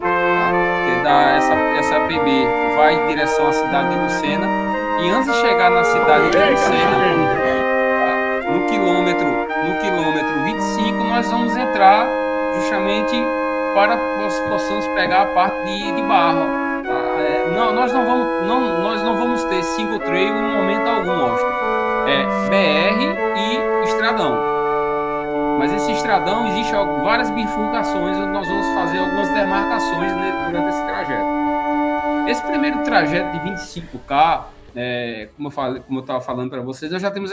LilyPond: <<
  \new Staff \with { instrumentName = "trumpet" } { \time 4/4 \tempo 4 = 57 c''8 d''8 dis''4 f''4 g''4 | ais''4 f''4 g''4 dis''4 | f''4 g''8 gis''8 ais''4 gis''4~ | gis''1 |
fis''4 gis''2 e''4 | fis''4 e''2 fis''4~ | fis''2. a''4~ | a''8 g''8 fis''2. | }
  \new Staff \with { instrumentName = "flute" } { \time 4/4 a'4 g'8 a'8 ais'2~ | ais'8 c''8 d''2 c''4 | ais'2. c''4~ | c''2. cis''4 |
b'2. cis''4 | d''2 cis''4 d''4 | a'1~ | a'1 | }
  \new Staff \with { instrumentName = "saxophone" } { \time 4/4 f'4 dis'4 d'4 dis'4~ | dis'4 ais'8 gis'8 g'2 | f'4 dis'2.~ | dis'2. e'4 |
fis'4 e'2 gis'8 a'8 | b'2 a'2 | d'2. e'8 d'8 | e'4 d'2. | }
  \new Staff \with { instrumentName = "bassoon" } { \time 4/4 f4 c'4 ais4 dis8 f8 | g8 gis8 ais4 b4 c'4 | d'4 dis'4 g4 gis4~ | gis2. cis'4 |
dis'4 e'2 cis'4 | b8 a8 g4 a4 d4~ | d2 d'4 cis'4~ | cis'4 d'2. | }
>>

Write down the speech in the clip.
tá? Que é da, essa, essa PB vai em direção à cidade de Lucena, e antes de chegar na cidade de Lucena, tá? no quilômetro no quilômetro 25, nós vamos entrar justamente para que possamos pegar a parte de, de barro. Tá? É, não, nós, não vamos, não, nós não vamos ter single trail em momento algum, Austin é BR e Estradão. Mas esse Estradão existe várias bifurcações, onde nós vamos fazer algumas demarcações durante esse trajeto. Esse primeiro trajeto de 25K, é, como eu estava falando para vocês, nós já temos